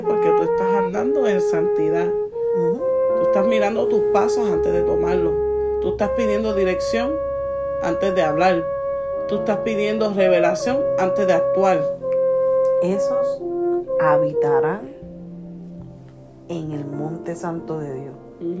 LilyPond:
\new Staff \with { instrumentName = "horn" } { \time 4/4 \tempo 4 = 130 gis'4 ais'4 gis'2~ | gis'4 ais'4 c''2 | gis'1~ | gis'4 c''4 cis''2~ |
cis''1~ | cis''2 dis''4 cis''4~ | cis''2 c''2 | cis''4 f'4 c''4 ais'4 | }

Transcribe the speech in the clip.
Porque tú estás andando en santidad. Tú estás mirando tus pasos antes de tomarlos. Tú estás pidiendo dirección antes de hablar. Tú estás pidiendo revelación antes de actuar. Esos habitarán en el monte santo de Dios,